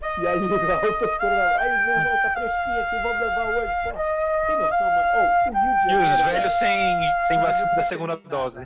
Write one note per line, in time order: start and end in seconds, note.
0.01 1.19 D#5
1.19 1.57 F5
1.57 2.35 G5
2.35 3.93 F5
3.95 4.70 D#5
4.70 5.49 F5
5.53 6.32 G5
6.32 7.90 F5